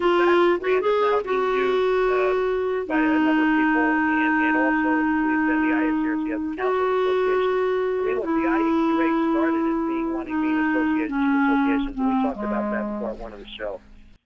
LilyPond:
\new Staff \with { instrumentName = "clarinet" } { \time 4/4 \tempo 4 = 146 f'4. fis'8 gis'4 fis'4~ | fis'2. dis'4~ | dis'1~ | dis'1 |
fis'1 | e'1~ | e'4 dis'2 cis'4~ | cis'4 c'4 gis2 | }